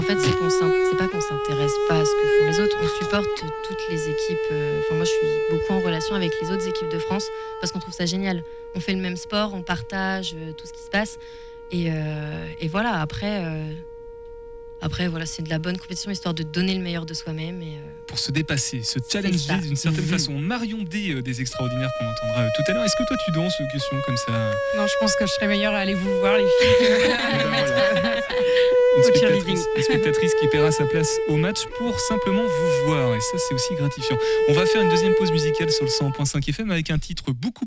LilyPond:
\new Staff \with { instrumentName = "violin" } { \time 4/4 \tempo 4 = 53 fis'4 gis'2 a'4~ | a'2. ais'4~ | ais'1~ | ais'1~ |
ais'2. dis''4~ | dis''4 cis''2 b'4 | cis''4 b'4 a'2 | b'2 a'2 | }